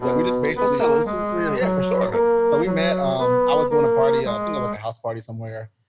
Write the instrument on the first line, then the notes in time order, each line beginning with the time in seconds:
bassoon
0.00 B2
0.56 B3
0.79 A#3
1.05 G#3
1.60 F#3
2.11 A#3
2.65 F#3
3.18 B3
3.69 A#3
4.24 G#3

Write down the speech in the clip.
Yeah, we just Let's basically. tell us. Let's reiterate. Yeah, for sure. Okay. So we met. Um, I was doing a party. Uh, I think it was like a house party somewhere,